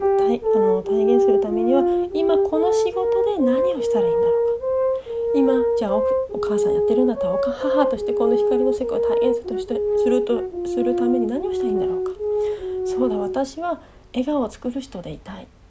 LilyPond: \new Staff \with { instrumentName = "horn" } { \time 4/4 \tempo 4 = 143 g'4 a'4 g'4. f'8~ | f'4 g'4 a'4 ais'4 | c''4 ais'2 c''4 | ais'2 c''4 gis'4~ |
gis'4 cis''4 c''4 gis'4~ | gis'4 ais'4. fis'8 gis'4~ | gis'8 fis'8 f'2 fis'4~ | fis'4 gis'4 fis'2 | }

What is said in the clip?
体あの体現するためには今この仕事で何をしたらいいんだろうか？今じゃあお母さんやってるんだったらお母としてこの光の世界を体現するとしてするとするために何をしたらいいんだろうか？そうだ私は笑顔を作る人でいたい。